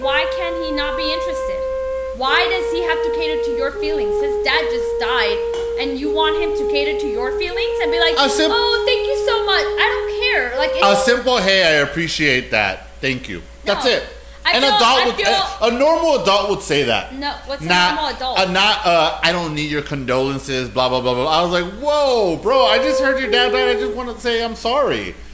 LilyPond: \new Staff \with { instrumentName = "horn" } { \time 4/4 \tempo 4 = 80 c''2. ais'4~ | ais'4 gis'4 ais'2 | gis'2 ais'4 gis'4~ | gis'2 c''4 cis''4~ |
cis''1~ | cis''1~ | cis''1~ | cis''2 c''4 gis'4 | }